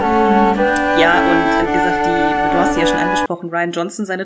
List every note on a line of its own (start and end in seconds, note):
0.00 0.55 A3
0.00 0.55 C#4
0.00 0.55 A4
0.00 0.55 F#5
0.55 1.08 B3
0.55 1.09 D4
0.55 1.10 B4
0.55 1.64 G5
1.08 1.63 C#4
1.08 1.65 E4
1.08 2.75 A4
1.64 2.46 D4
1.64 3.26 D4
1.64 2.73 F#5
2.47 2.73 C#4
2.73 3.26 B3
2.73 3.26 B4
2.73 3.26 G#5